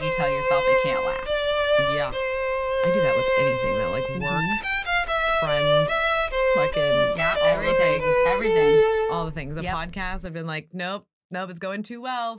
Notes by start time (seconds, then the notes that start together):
0.00 C5
1.25 D5
2.12 C5
4.20 A5
4.63 G5
4.85 F5
5.07 E5
5.47 D5
5.88 E5
6.30 C5
6.73 D5
7.17 E5
7.35 D5
7.62 C5
7.99 B4
8.42 A4